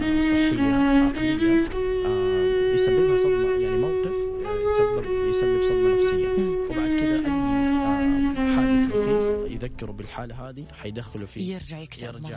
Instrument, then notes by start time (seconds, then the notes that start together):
viola
0.00 D#4
0.56 C#4
1.15 D#4
1.39 E4
1.72 F#4
4.44 G#4
5.04 F#4
6.70 D#4
7.24 C#4
8.35 C4
8.90 G#3